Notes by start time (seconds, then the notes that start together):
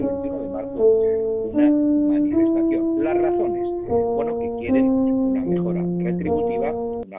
0.00 C#4
0.77 A3
1.53 D4
2.32 E4
3.07 F4
3.88 A#3
4.68 C4
5.45 F3
6.25 A#3